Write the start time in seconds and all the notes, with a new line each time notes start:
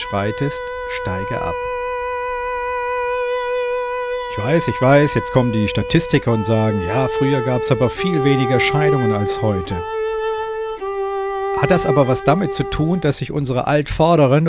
0.00 B4
6.27 A4
7.96 G4
9.69 A4
10.79 G4